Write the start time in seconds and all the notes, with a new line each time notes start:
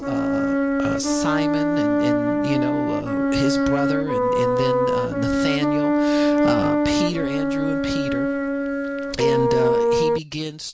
0.00 C#4
1.02 D4
3.03 C#4
4.06 B3
5.09 C#4
5.59 D4
7.12 C#4
9.18 A#3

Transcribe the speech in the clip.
uh, uh, Simon and, and you know uh, his brother and and then uh, Nathaniel, uh, Peter, Andrew, and Peter, and uh, he begins